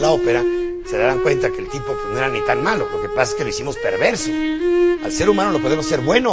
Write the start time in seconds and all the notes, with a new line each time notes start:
0.00 F4
0.84 F#4
1.67 G#4
3.75 A#4
4.18 D#4
4.59 F4
4.97 D#4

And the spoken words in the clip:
la ópera, se darán cuenta que el tipo pues, no era ni tan malo, lo que pasa es que lo hicimos perverso. Al ser humano lo podemos ser bueno